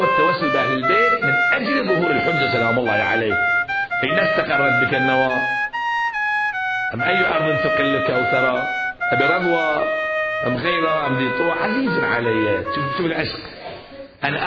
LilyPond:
\new Staff \with { instrumentName = "trumpet" } { \time 4/4 \tempo 4 = 147 c''4 d''4 e''4 f''4 | d''8 dis''8 f''2 g''4 | f''4 g''8 f''8 dis''4 f''4 | g''4 gis''4 ais''4 gis''4 |
fis''4 f''4 dis''2 | f''4 fis''4 f''4 fis''4 | dis''2 cis''4 b'4~ | b'4 ais'4 b'4 cis''4 | }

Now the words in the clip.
والتوسل بأهل البيت من أجل ظهور الحجة سلام الله عليه. أين استقرت بك النوى أم أي أرض تقل الكوثر أبي رضوى أم غيرها أم ذي طوى؟ عزيز علي. شوف شوف العشق. أنا